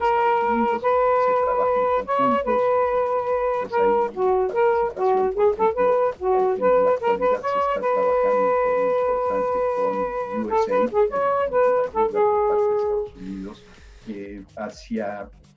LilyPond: \new Staff \with { instrumentName = "saxophone" } { \time 4/4 \tempo 4 = 146 ais'2 b'2~ | b'4 cis''4 b'2~ | b'4 ais'4 fis'4 ais'4 | fis'4 gis'8 a'8 b'4 fis'4 |
b'4 ais'8 b'8 cis''4 b'4~ | b'1~ | b'4. a'8 b'8 gis'8 cis''4 | b'4 a'8 gis'2~ gis'8 | }